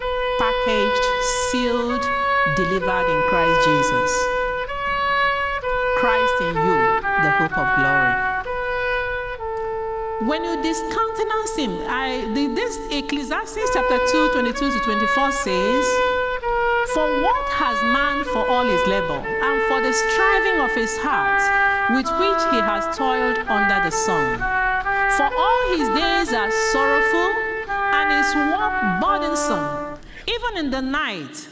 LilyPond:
\new Staff \with { instrumentName = "oboe" } { \time 4/4 \tempo 4 = 64 b'2 cis''4 b'4~ | b'4 cis''4 b'4 a'8 g'8 | fis'4 b'4 a'2~ | a'2~ a'8 b'4 cis''8~ |
cis''8 b'4 ais'8 b'8 cis''4 b'8~ | b'8 a'2 g'4 e'8~ | e'8 a'8 g'8 a'8 fis'8 g'8 b'8 a'16 g'16 | a'4. g'4 fis'8 d'4 | }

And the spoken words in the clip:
packaged, sealed, delivered in Christ Jesus. Christ in you, the hope of glory. When you discountenance him, I, this Ecclesiastes chapter 2, 22 to 24 says, For what has man for all his labor, and for the striving of his heart, with which he has toiled under the sun? For all his days are sorrowful, and his work burdensome. Even in the night,